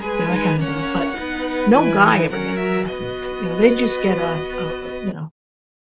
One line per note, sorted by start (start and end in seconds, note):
0.00 0.56 G#3
0.00 0.27 G#4
0.00 0.59 B4
0.00 0.58 G#5
0.27 0.56 D#4
0.56 1.13 A#3
0.56 1.13 C#4
0.56 1.17 C#5
0.56 1.71 F#5
1.15 1.74 B3
1.15 1.72 D#4
1.15 2.29 B4
1.71 2.30 E3
1.71 2.01 E4
1.71 2.28 G#5
2.01 2.30 D#4
2.29 2.88 F#3
2.29 2.58 C#4
2.29 2.86 A#4
2.29 2.56 F#5
2.56 5.12 F#4
2.56 2.84 E5
2.85 5.12 B3
2.85 5.12 B4
2.85 5.12 D#5